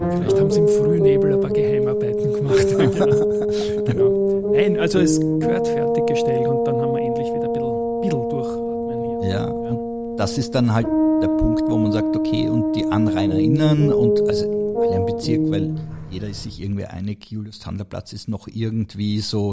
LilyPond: \new Staff \with { instrumentName = "tuba" } { \time 4/4 \tempo 4 = 122 f8 g8 gis4 g4 gis4~ | gis4 g4 gis2 | g4 gis4 dis4 ais4~ | ais1~ |
ais1~ | ais2 dis'2~ | dis'2. dis4 | gis2 ais4 dis4 | }